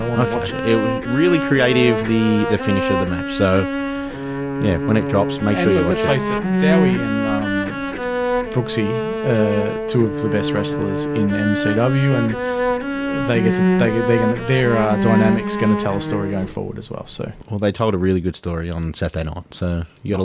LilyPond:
\new Staff \with { instrumentName = "cello" } { \time 4/4 \tempo 4 = 117 ais4 c'4 cis'4 a4 | ais4 c'4 cis'2 | cis2~ cis8 cis'4 a8 | gis8 fis4 cis'4 d'8 cis'8 b8~ |
b8 a2. d8~ | d2 d'4 cis'4 | b4 cis'4 fis4 b4 | ais8 gis8 g4 gis4 dis4 | }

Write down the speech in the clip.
I want to watch it. It was really creative. The the finish of the match. So yeah, when it drops, make and sure you look, watch let's it. face it, Dowie and um, Brooksy, uh, two of the best wrestlers in MCW, and they get to they get they're gonna their uh, dynamics going to tell a story going forward as well. So Well, they told a really good story on Saturday night, so you got a